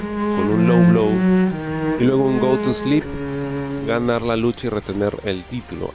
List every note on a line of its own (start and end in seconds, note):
0.00 0.49 G#3
0.49 1.00 F3
1.02 1.50 F#3
1.50 1.99 D#3
1.99 3.00 G#3
3.03 4.05 C#3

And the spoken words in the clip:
con un low blow y luego un go to sleep ganar la lucha y retener el título.